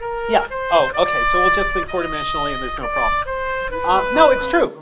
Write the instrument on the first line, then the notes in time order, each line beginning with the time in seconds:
oboe
0.00 A#4
0.50 C5
0.93 D5
1.87 D#5
2.82 D5
3.26 C5
3.70 B4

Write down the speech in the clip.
Yeah. Oh, okay. So we'll just think four dimensionally and there's no problem. Um, no, it's We're true.